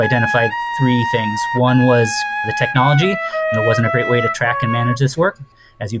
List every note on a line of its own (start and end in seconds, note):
0.00 0.50 G#5
0.50 1.61 A#5
1.66 2.75 G#5
2.75 3.02 F#5
3.02 3.30 E5
3.31 3.82 D#5
3.82 4.37 E5
4.44 4.99 C#5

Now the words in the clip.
identified three things. One was the technology. There wasn't a great way to track and manage this work as you